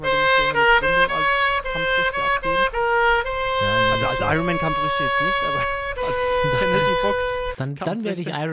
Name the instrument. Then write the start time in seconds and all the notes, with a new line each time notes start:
oboe
0.03 C5
0.54 A#4
0.81 C5
1.08 C#5
1.64 C5
2.12 C#5
2.42 C5
2.72 A#4
3.24 C5
4.33 C#5
5.96 B4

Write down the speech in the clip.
Weil du musst ja immer eine Begründung als Kampfrichter abgeben. Ja, nee, also als so. Ironman-Kampfrichter jetzt nicht, aber als Da- Penalty-Box. Dann, dann werde ich Kampfrichter.